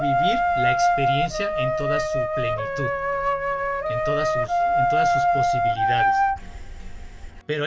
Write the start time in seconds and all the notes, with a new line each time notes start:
0.00 F5
1.30 D#5
2.57 C#5
3.82 D#5
4.47 F5
5.75 G5